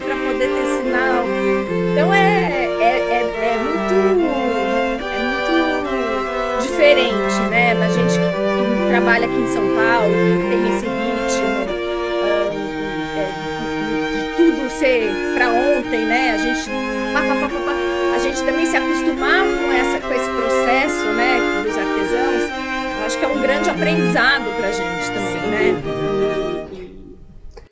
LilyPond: <<
  \new Staff \with { instrumentName = "violin" } { \time 4/4 \tempo 4 = 72 c''2. d''4 | e''4 f''4 g''4 e''4 | f''8 e''8 d''2 c''4~ | c''4 f''4 d''4 g''4~ |
g''2 gis''4 g''4 | gis''4 g''2 f''4 | e''4 f''4 g''2 | f''8 g''16 gis''16 f''2 dis''4 | }
  \new Staff \with { instrumentName = "violin" } { \time 4/4 g'4 f'8 g'8 a'4 ais'4~ | ais'4 c''4 d''4 c''4~ | c''2 b'4 g'4 | a'8 ais'8 c''4 ais'2~ |
ais'1 | c''4 cis''4 c''4 gis'8 ais'8 | c''4 f'4 ais'4 c''4~ | c''8 gis'8 ais'4. gis'8 g'4 | }
  \new Staff \with { instrumentName = "viola" } { \time 4/4 dis'8 d'8 c'4 f'2 | g'4 c'4 g'2 | f'8 g'8 a'4 g'8 f'8 e'4 | f'4 c'4 f'4 dis'4~ |
dis'2 f'4 dis'4 | c'4 f'4 e'4 f'4 | g'4 gis'4 g'8 f'8 dis'4~ | dis'2 d'4 ais4 | }
  \new Staff \with { instrumentName = "cello" } { \time 4/4 c'8 ais8 a8 g8 f4 ais4 | a8 g8 a4 b4 c'8 b8 | a8 g8 f4 g4 c4 | f8 g8 a4 ais4 dis4~ |
dis4 dis'4 d'4 dis'4 | gis4 ais4 c'4 cis'4 | c'4 d'4 dis'8 d'8 c'8 ais8 | gis8 f8 ais4 ais,4 dis4 | }
>>